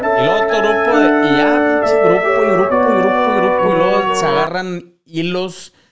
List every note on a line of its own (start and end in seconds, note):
0.00 0.90 C#4
0.00 2.23 A4
0.00 1.34 E5
0.00 0.46 A5
0.47 0.92 G#5
0.90 1.80 D4
0.90 1.81 F#5
1.39 2.26 D5
1.81 2.69 A3
1.81 2.70 E5
2.23 2.68 G4
2.23 3.15 C#5
2.69 3.59 B3
2.69 4.26 F#4
2.69 3.57 D5
3.15 4.05 B4
3.57 4.47 F#3
3.57 4.47 C#5
4.06 4.47 A#4
4.26 4.47 E4